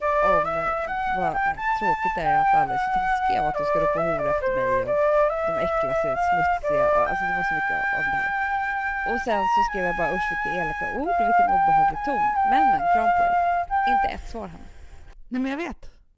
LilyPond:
\new Staff \with { instrumentName = "flute" } { \time 4/4 \tempo 4 = 136 d''4 e''4 fis''4 g''8 a''8~ | a''4 g''4 fis''2 | d''4 e''8 d''8 c''4 d''4 | e''2 f''4 d''4 |
g''1~ | g''4 ais''4 gis''2~ | gis''4 f''4 g''4 gis''4 | g''4 f''2 g''4 | }